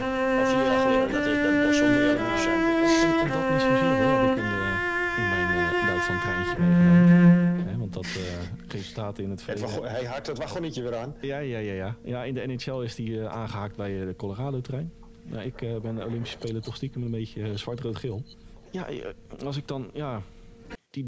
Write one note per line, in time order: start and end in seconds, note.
0.00 1.09 C4
1.12 2.17 D4
2.17 3.26 E4
3.28 4.37 C4
4.37 6.56 F4
6.57 7.64 F3
7.64 20.73 A#3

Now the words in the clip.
dan vier jaar geleden. Dat is, dat, dat zo eerlijk moet je zijn. En, en, en, dat niet zozeer hoor, heb ik in, de, in mijn Duitsland treintje meegenomen want dat uh, resultaten in het verleden... Hij haakt het wagonnetje weer aan. Ja, ja, ja, ja. ja in de NHL is die uh, aangehaakt bij uh, de Colorado-trein. Nou, ik ben de Olympische Spelen toch stiekem een beetje zwart-rood-geel. Ja, als ik dan... Ja, die